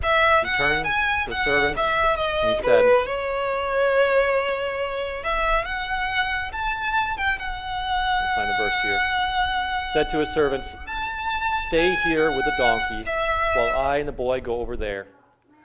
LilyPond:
\new Staff \with { instrumentName = "violin" } { \time 4/4 \tempo 4 = 138 e''4 fis''4 gis''4 fis''4 | e''4 dis''4 b'4 cis''4~ | cis''1 | e''4 fis''2 a''4~ |
a''8 g''8 fis''2.~ | fis''1~ | fis''4 a''2 gis''4 | fis''2 e''2 | }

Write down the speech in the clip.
he turned to the servants and he said, Let me find the verse here. Said to his servants, Stay here with the donkey while I and the boy go over there.